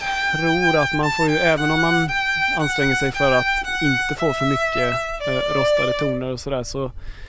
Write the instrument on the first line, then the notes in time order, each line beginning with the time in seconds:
violin
0.00 G5
1.02 A5
1.28 G5
1.57 F#5
2.08 G5
2.59 F#5
3.14 G5
3.64 F#5
4.18 E5
5.20 D5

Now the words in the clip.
tror att man får ju, även om man anstränger sig för att inte få för mycket eh, rostade toner och sådär, så